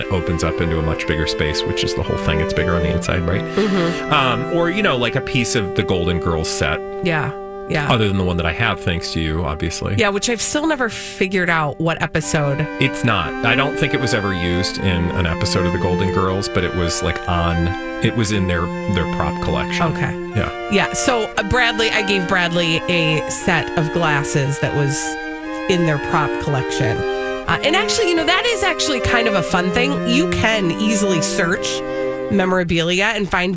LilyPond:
<<
  \new Staff \with { instrumentName = "violin" } { \time 4/4 \tempo 4 = 59 c''2 d''4 e''4~ | e''4 d''2.~ | d''1 | g''2. a''4 |
g''2 a''2 | f''4 g''4 gis''2 | g''4 gis''4 g''4 f''4 | dis''8 d''8 dis''4 d''4 c''4 | }
  \new Staff \with { instrumentName = "violin" } { \time 4/4 g'4 a'4 b'8 a'8 g'4~ | g'1~ | g'1 | b'4 g'4 c''8 ais'8 c''8 a'8 |
d''4 c''2. | d''4 ais'4 c''4 ais'4~ | ais'4 c''8 ais'4 dis''8 c''4~ | c''2 b'4 g'4 | }
  \new Staff \with { instrumentName = "viola" } { \time 4/4 e'4. f'8 g'4 c'4~ | c'4 b2.~ | b1 | d'4 c'8 d'8 c'4 f'4~ |
f'4 e'4 f'2~ | f'4 dis'2 f'4 | dis'4. f'8 g'4 gis'4 | g'4 gis'8 f'8 d'8 dis'16 f'16 dis'4 | }
  \new Staff \with { instrumentName = "cello" } { \time 4/4 c'8 b8 a4 g8 f8 e8 d8 | e8 c8 g2.~ | g1~ | g4 c'8 ais8 a8 g8 f4 |
ais4 c'4 f2 | ais4 dis'8 cis'8 c'4 d'4 | dis'4. d'8 dis'8 c'8 gis8 ais8 | c'4 f4 g4 c4 | }
>>